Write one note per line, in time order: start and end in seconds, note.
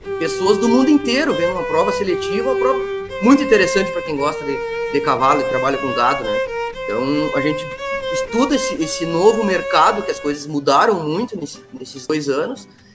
0.04 1.28 G4
1.28 1.54 C5
1.54 2.06 B4
2.06 3.09 G4
3.09 4.12 C5
4.16 5.18 A#4
5.18 5.70 C5
5.71 6.22 C#5
6.22 6.47 C5
6.47 6.72 A#4
6.74 7.77 C5
7.77 8.00 C#5
8.00 8.26 C5
8.27 8.50 A#4
8.50 8.76 C5
8.80 10.34 C#5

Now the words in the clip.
pessoas do mundo inteiro vendo uma prova seletiva, uma prova muito interessante para quem gosta de, de cavalo e trabalha com gado. Né? Então, a gente estuda esse, esse novo mercado, que as coisas mudaram muito nesse, nesses dois anos,